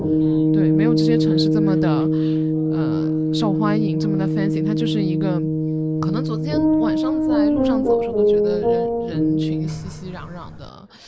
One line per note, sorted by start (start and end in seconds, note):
0.00 6.50 D#3
6.53 7.29 D#4
7.29 7.56 D4
7.57 7.83 C4
7.85 8.12 A#3
8.12 8.62 G#3
8.62 9.12 A#3
9.12 9.65 D#3